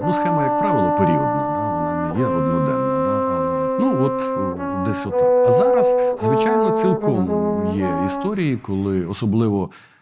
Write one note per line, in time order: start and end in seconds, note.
0.00 2.14 D4
2.15 4.56 C4
4.56 5.08 C#4
5.08 6.15 B3
6.20 7.00 A3
7.00 7.11 G#3
7.11 7.24 F#3
7.24 7.77 G#3
7.77 8.31 C#4